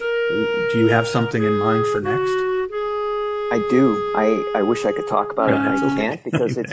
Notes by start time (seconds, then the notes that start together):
0.00 A#4
1.36 G#4
2.01 F#4
2.68 G#4
5.36 C#4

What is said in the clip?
do you have something in mind for next? I do. I, I wish I could talk about it. I okay. can't because it's.